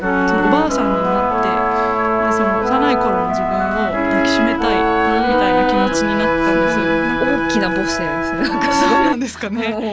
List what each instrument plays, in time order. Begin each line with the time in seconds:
0.00 bassoon F#3, clarinet C#4, oboe F#4, flute A4
0.33 clarinet D4
0.64 bassoon G#3, clarinet C#4, oboe E4, flute B4
1.01 clarinet B3
1.28 bassoon A3, flute C#5
1.96 clarinet A3
2.61 clarinet B3, flute B4
3.27 bassoon G#3, flute E5
3.58 oboe F#4
3.91 bassoon C#4, clarinet E4, oboe G#4
4.57 bassoon A3, oboe C#5, flute F#5
5.22 bassoon B3, clarinet D#4, oboe B4
5.85 bassoon E3, clarinet E4, flute G#5
7.84 bassoon E4
8.49 bassoon C#4, oboe C#5, flute A5